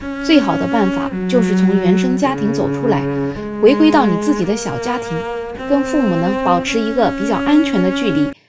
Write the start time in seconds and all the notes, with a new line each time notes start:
0.01 C#4
1.11 F#3
2.24 C#3
3.35 G#3
4.43 A#3
5.58 C4
6.66 C#4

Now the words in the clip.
最好的办法就是从原生家庭走出来。回归到你自己的小家庭，跟父母呢保持一个比较安全的距离，